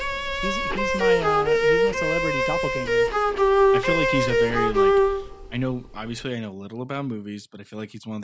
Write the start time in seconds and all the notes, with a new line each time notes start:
0.00 C#5
0.77 C5
1.00 A#4
1.22 G#4
1.46 A#4
1.93 C5
2.87 A#4
3.11 G#4
3.37 G4
3.83 C5
4.29 A#4
4.53 G#4
4.74 G4